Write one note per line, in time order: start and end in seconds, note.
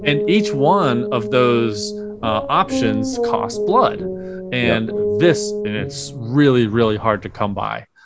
0.00 2.21 G#3
2.23 2.67 C#4
2.69 3.12 C4
3.12 3.52 A#3
3.52 3.96 G#3
3.98 4.86 F#3
4.87 5.75 G#3
5.77 6.65 C#3